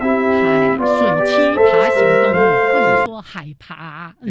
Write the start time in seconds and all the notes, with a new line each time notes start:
0.00 C4 E4 G4 E5
0.78 B3 F4 D5
1.19 G4
1.55 A3 A4 C5 E5
1.94 G3 A#4
2.32 A3 C5 F5
2.72 F4